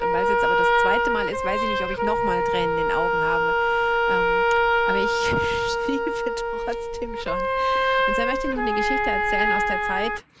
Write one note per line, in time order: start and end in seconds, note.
0.00 1.31 A#4
1.31 1.97 C5
1.97 7.24 A#4
7.26 8.56 C5
8.56 10.20 G#4